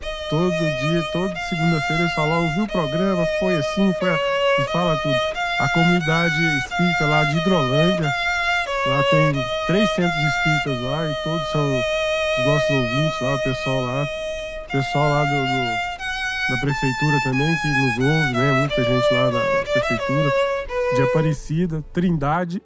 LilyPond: \new Staff \with { instrumentName = "violin" } { \time 4/4 \tempo 4 = 90 dis''2 f''2 | dis''2 cis''4 dis''4 | f''4 fis''4 f''4 dis''4 | f''4 cis''4 dis''4 f''4 |
dis''1~ | dis''2 f''2 | fis''4 a''4 gis''4 fis''8 e''8 | d''4 cis''8 d''16 e''16 cis''4 b'4 | }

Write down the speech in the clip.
todo dia, toda segunda-feira eles falam, eu vi o programa, foi assim, foi a... e fala tudo. A comunidade espírita lá de Hidrolândia, lá tem três centros espíritas lá e todos são os nossos ouvintes lá, o pessoal lá, o pessoal lá do, do da prefeitura também, que nos ouve, né? Muita gente lá da, da prefeitura, de Aparecida, Trindade